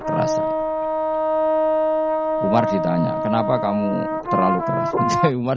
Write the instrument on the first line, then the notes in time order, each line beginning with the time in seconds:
trombone
0.00 D#4
4.24 F4
4.59 E4
4.95 F4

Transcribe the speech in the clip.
keras saya. Umar ditanya, kenapa kamu terlalu keras? Umar